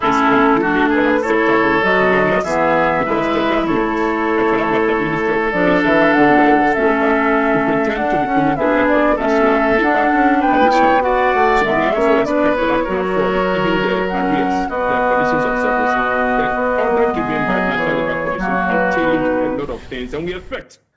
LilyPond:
<<
  \new Staff \with { instrumentName = "flute" } { \time 4/4 \tempo 4 = 98 a'4. b'8 cis''4 dis''4 | e''2 cis''2~ | cis''4 d''8 e''8 fis''4 e''4~ | e''4 fis''4 e''8 d''8 e''4 |
fis''4 g''4 fis''4 e''4 | d''8 cis''2~ cis''8 fis''4 | dis''1~ | dis''4 cis''4. b'4. | }
  \new Staff \with { instrumentName = "oboe" } { \time 4/4 e'4 fis'8 gis'8 a'2 | gis'4 b'4 a'2~ | a'1~ | a'2 gis'4 a'4~ |
a'4 b'8 cis''8 d''4. cis''8 | b'4 ais'2. | fis'1 | gis'2 fis'2 | }
  \new Staff \with { instrumentName = "clarinet" } { \time 4/4 cis'4 d'4 e'4 fis'4 | b4 e'2.~ | e'4 d'2 cis'4~ | cis'4 d'8 cis'8 d'4 cis'4 |
d'4. e'8 fis'4 b8 cis'8 | d'8 e'8 fis'2 cis'4 | b1~ | b2 ais4 dis'4 | }
  \new Staff \with { instrumentName = "bassoon" } { \time 4/4 a2. fis4 | e4 gis4 a2~ | a4 f8 e8 d4 a4~ | a4 d'8 cis'8 b4 a4 |
d'8 cis'8 b4. a8 gis8 ais8 | b4 fis2. | b2 b,4 b8 ais8 | gis8 fis8 e4 fis4 b,4 | }
>>